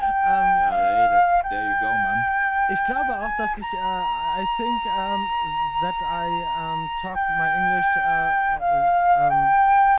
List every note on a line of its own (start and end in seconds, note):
0.00 0.71 G5
0.71 1.42 F5
1.43 3.19 G5
3.19 3.55 G#5
3.61 7.14 A#5
7.14 8.57 G5
8.58 9.30 F5
9.30 9.98 G5